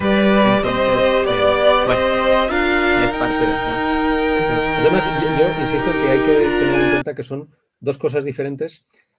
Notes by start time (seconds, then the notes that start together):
0.00 G3 G4 B4 D5
0.62 C4 C5 D#5
1.24 B3 D5
1.88 C4 C5 D#5
2.48 D4 F4 A#4 F5
3.11 D#4 G5
4.38 D#3
5.78 D#4 G4
6.36 D4 F4
6.43 A#5
6.73 G#5